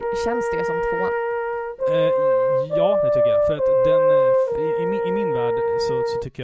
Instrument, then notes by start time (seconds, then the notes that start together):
horn
0.00 A#4
1.78 C5
2.69 D5
3.58 C5
4.47 A#4